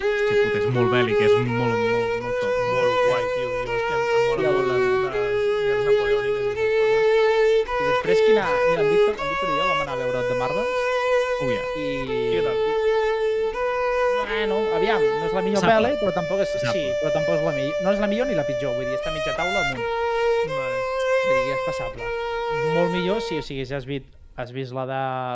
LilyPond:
\new Staff \with { instrumentName = "violin" } { \time 4/4 \tempo 4 = 82 gis'4 fis'8 gis'8 ais'4 b'4~ | b'4 ais'4 fis'4 gis'4~ | gis'4 a'4. b'8 a'8 b'8 | gis'8 cis''4 b'2~ b'8~ |
b'8 a'2 b'4 a'8~ | a'4. d''2~ d''8~ | d''2 dis''8 f''8 ais'4 | c''2 ais'2 | }